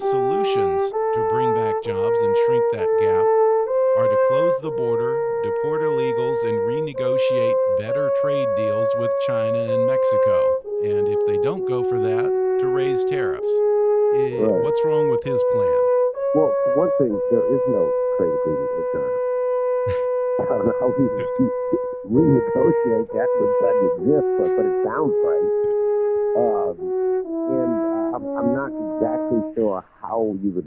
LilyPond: \new Staff \with { instrumentName = "horn" } { \time 4/4 \tempo 4 = 65 g'4 a'4 ais'4 a'4 | c''4 ais'2~ ais'8 c''8~ | c''8 cis''2 c''4 gis'8~ | gis'8 fis'2 gis'4 ais'8~ |
ais'8 b'4 cis''4 b'4.~ | b'1 | ais'4 b'4 fis'4 gis'4~ | gis'4 fis'8 e'4 cis'8 dis'4 | }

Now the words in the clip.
solutions to bring back jobs and shrink that gap are to close the border, deport illegals, and renegotiate better trade deals with China and Mexico. And if they don't go for that, to raise tariffs. It, right. What's wrong with his plan? Well, for one thing, there is no trade agreement with China. I don't know how we renegotiate that, which doesn't exist, but but it sounds great. Um, and I'm, I'm not exactly sure how you would